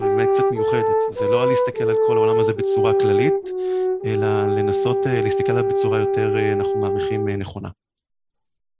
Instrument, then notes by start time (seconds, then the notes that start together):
horn
0.00 G4
0.55 A4
1.15 B4
1.74 A4
2.56 G4
3.43 F#4
3.99 G4